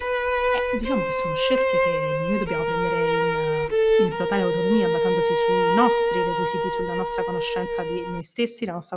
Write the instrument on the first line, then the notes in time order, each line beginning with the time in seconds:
violin
0.00 B4
0.83 C5
2.46 A#4
3.70 A4
4.10 A#4